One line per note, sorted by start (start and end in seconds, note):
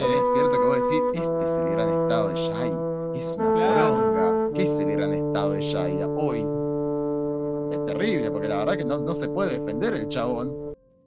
0.00 1.13 B3
1.13 3.37 E3
3.37 4.50 A3
4.50 10.72 D3